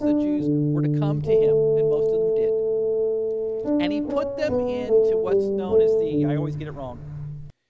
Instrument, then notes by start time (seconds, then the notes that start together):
tuba
0.00 D4
0.39 D3
1.25 A3
3.64 D4
4.07 C#4
4.48 B3
4.87 A3
5.27 G3
5.69 A3
6.10 D3